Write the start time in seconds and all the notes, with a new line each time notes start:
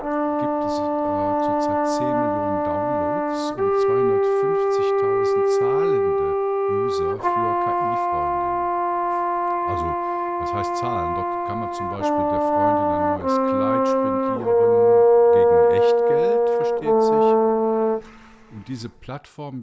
0.00 D4
3.57 G4
7.22 F4
11.99 D4
13.19 C4
14.43 A#3
16.81 A3